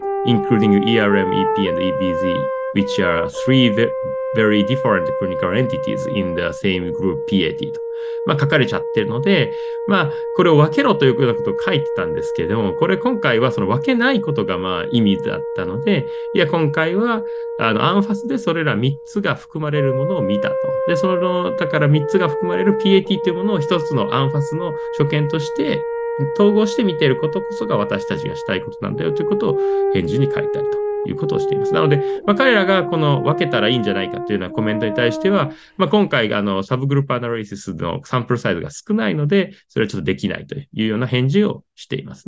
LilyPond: \new Staff \with { instrumentName = "horn" } { \time 4/4 \tempo 4 = 54 g'4 a'8 c''4 b'8 c''4~ | c''2 ais'2~ | ais'1~ | ais'1~ |
ais'4.~ ais'16 c''2 a'16~ | a'8. ais'2.~ ais'16~ | ais'2 gis'8 g'8 gis'4 | g'4 f'2 dis'4 | }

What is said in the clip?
including ERM, EP, and EBZ, which are three very different clinical entities in the same group PAT と。まあ、書かれちゃってるので、まあ、これを分けろというようなことを書いてたんですけども、これ今回はその分けないことがまあ意味だったので、いや、今回はあのアンファスでそれら3つが含まれるものを見たと。で、その、だから3つが含まれる PAT というものを1つのアンファスの所見として 統合して見ていることこそが私たちがしたいことなんだよということを返事に書いたりということをしています。なので、まあ、彼らがこの分けたらいいんじゃないかというようなコメントに対しては、まあ、今回あのサブグループアナリシスのサンプルサイズが少ないので、それはちょっとできないというような返事をしています。